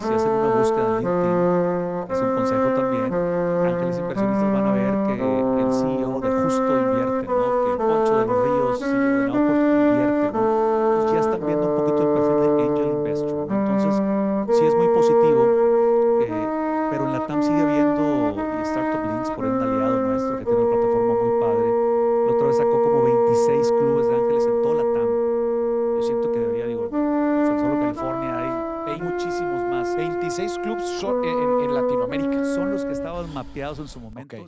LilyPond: \new Staff \with { instrumentName = "bassoon" } { \time 4/4 \tempo 4 = 58 a4 f4 c'4 f4 | g4 c4 c'4 b8 a8 | b8 cis'8 d'4 a4 d4~ | d4 g4 ais4.~ ais16 dis'16~ |
dis'8. d'4 dis'4 c'4 ais16~ | ais1~ | ais2 d'4 e'4 | f'2 b4 cis'4 | }